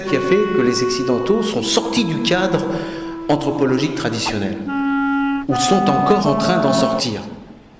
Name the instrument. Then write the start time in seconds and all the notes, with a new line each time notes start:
clarinet
0.04 F#4
1.54 E4
4.65 C#4
5.49 B3
6.23 A3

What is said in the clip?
qui a fait que les Occidentaux sont sortis du cadre anthropologique traditionnel, ou sont encore en train d'en sortir.